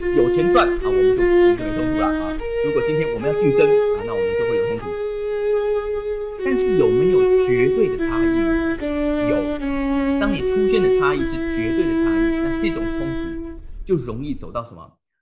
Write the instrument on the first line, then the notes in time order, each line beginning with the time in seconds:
viola
0.00 F4
0.81 F#4
1.17 F4
1.58 D#4
2.39 A#4
3.20 G#4
3.99 A#4
4.80 G#4
6.39 F#4
7.98 E4
8.79 D4
9.59 C#4
10.38 F#4
11.17 E4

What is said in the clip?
有钱赚啊，我们就我们就没冲突了啊。如果今天我们要竞争啊，那我们就会有冲突。但是有没有绝对的差异呢？有。当你出现的差异是绝对的差异，那这种冲突就容易走到什么？